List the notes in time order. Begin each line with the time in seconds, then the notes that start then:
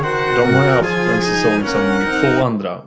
0.00 D#3 F#4 C5 F#5
0.44 A#4
0.79 F3 F4 G#4 G#5
1.24 D#4
1.61 A#3 C#4 A#4 F#5
2.04 C4 D#4